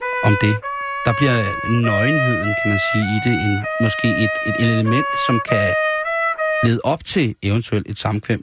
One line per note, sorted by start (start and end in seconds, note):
0.01 0.61 B4
0.62 1.82 C#5
1.82 2.43 D#5
2.43 3.02 E5
3.02 3.62 F#5
3.63 4.84 D#5
4.84 5.45 C#5
5.47 6.04 D#5
6.04 6.34 E5
6.37 6.67 D#5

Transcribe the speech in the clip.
om det. Der bliver nøgenheden, kan man sige, i det en, måske et, et element, som kan lede op til eventuelt et samkvem.